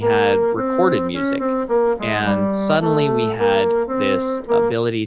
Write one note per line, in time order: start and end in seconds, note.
0.00 0.56 A#3
0.56 1.11 C4
1.13 1.38 C#4
1.38 1.66 C4
1.67 1.95 A#3
1.99 2.24 G#3
2.24 2.80 G3
2.80 3.35 A3
3.38 3.86 A#3
3.86 4.42 C4
4.47 4.72 A#3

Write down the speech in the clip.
had recorded music, and suddenly we had this ability